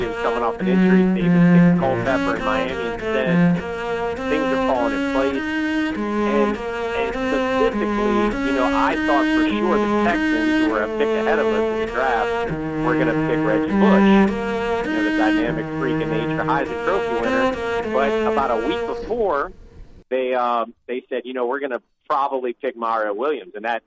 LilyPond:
\new Staff \with { instrumentName = "cello" } { \time 4/4 \tempo 4 = 101 ais4 fis4 f4 ais,8 cis'8 | c'8 ais8 a8 f8 ais4 c'4 | cis'4 dis'4 gis4 ais4 | c'4 gis4 cis'4 dis'4 |
gis4 dis'4 a2 | ais4 dis2 g4 | ais4 dis'4 dis2 | ais4 c'8 ais8 a4 ais4 | }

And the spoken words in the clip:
He was coming off an injury. Saban picked Culpepper in Miami instead. Things are falling in place and and specifically, you know, I thought for sure the Texans were a pick ahead of us in the draft were going to pick Reggie Bush, you know, the dynamic freak of nature Heisman Trophy winner. But about a week before, they um, they said, you know, we're going to probably pick Mario Williams, and that